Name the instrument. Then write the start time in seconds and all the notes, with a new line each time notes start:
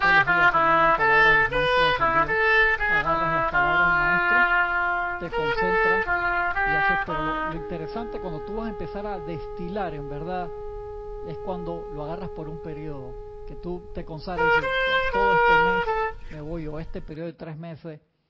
oboe
0.00 G4
0.26 F4
0.52 E4
0.98 A4
1.51 B4
1.99 E4
2.27 A4
2.78 G#4
3.04 E4
3.52 F4
5.32 A#4
5.55 A4
6.06 F4
6.54 G4
7.07 D#4
7.54 G#4
14.36 A#4
14.61 C5
15.12 A#4
15.86 A4